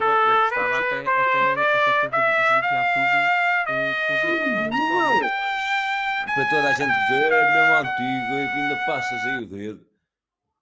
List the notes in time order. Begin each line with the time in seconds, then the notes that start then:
0.00 A4
0.50 B4
1.06 C5
1.55 D5
2.12 E5
2.62 F5
3.65 D#5
4.71 A#5
5.22 G5
6.26 G#5
6.79 G5
7.30 F5
7.83 F#5